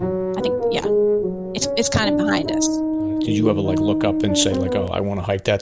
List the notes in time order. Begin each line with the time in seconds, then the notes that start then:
0.00 F#3
0.40 B3
0.60 A#3
0.83 G#3
1.21 F#3
1.60 C#4
2.03 D4
2.45 D#4
3.24 D#3
3.64 D#4
4.27 D4
4.51 C4
4.65 B3